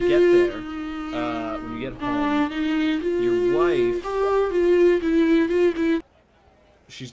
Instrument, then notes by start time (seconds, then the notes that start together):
viola
0.00 F4
0.49 D#4
2.00 D4
2.50 D#4
3.01 F4
4.03 G4
4.50 F4
5.01 E4
5.49 F4
5.76 E4